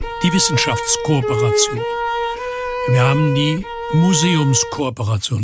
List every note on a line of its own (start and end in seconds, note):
0.02 1.20 A#4
1.20 1.77 G#4
1.77 2.37 A#4
2.37 3.57 B4
3.62 4.80 A#4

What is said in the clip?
die Wissenschaftskooperation. Wir haben die Museumskooperation.